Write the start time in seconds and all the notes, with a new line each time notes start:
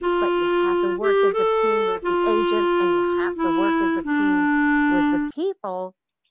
0.01 F4
1.01 G4
1.32 A4
2.02 F4
3.35 E4
4.03 D4